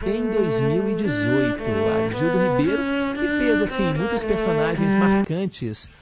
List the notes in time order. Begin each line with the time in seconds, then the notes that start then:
0.01 A3
1.05 D4
1.59 A3
2.12 B3
2.65 C#4
3.15 D4
3.69 C4
3.95 A#3
4.21 A3
4.77 G3